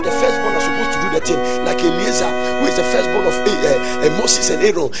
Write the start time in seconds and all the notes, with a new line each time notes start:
0.00 A#3 C#4 C#5 F#5
1.20 B3 F#4 B4 D#5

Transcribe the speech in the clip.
the firstborn are supposed to do the thing. Like Eliezer, who is the firstborn of uh, uh, Moses and Aaron,